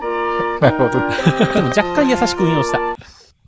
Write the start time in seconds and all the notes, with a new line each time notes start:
0.00 A#3 F4 D5 A#5
0.59 D#4 A#4 G5
0.89 D4 F4
1.17 C4 G4 D#5
1.75 F3 F4 A5
2.08 F5
2.36 A#3 D5 A#5
2.66 A5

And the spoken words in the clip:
なるほど。でも若干優しく運用した。